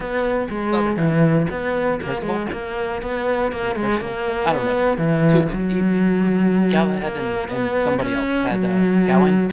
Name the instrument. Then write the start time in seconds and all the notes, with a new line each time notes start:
cello
0.00 B3
0.50 G#3
0.96 E3
1.50 B3
2.01 A#3
2.21 G#3
2.52 A#3
3.02 B3
3.51 A#3
3.75 G#3
4.00 A#3
4.50 B3
4.97 E3
5.52 F#3
7.01 A#3
7.48 B3
8.02 C#4
8.50 F#3